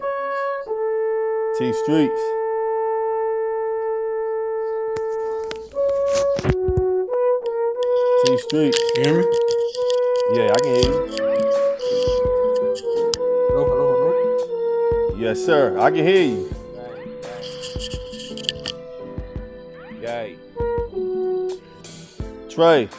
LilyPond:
\new Staff \with { instrumentName = "horn" } { \time 4/4 \tempo 4 = 89 cis''4 a'2.~ | a'1~ | a'8 cis''4 fis'4 b'8 ais'8 b'8~ | b'8 ais'2 b'4.~ |
b'8 cis''4 b'4. ais'8 b'8~ | b'4. ais'4 fis'4.~ | fis'8 b'2.~ b'8~ | b'2~ b'8 ais'8 fis'4 | }